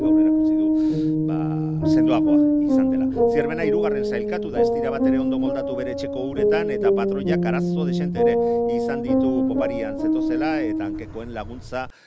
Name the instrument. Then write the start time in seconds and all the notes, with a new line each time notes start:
tuba
0.00 D#4
0.90 D#3
1.81 D#4
2.24 D4
2.68 C4
3.16 A#3
3.60 G#3
4.55 A#3
4.98 C4
5.43 C#4
6.36 G#3
6.81 G3
7.24 F3
8.15 A#3
9.07 C4
9.55 C#4
9.98 D#4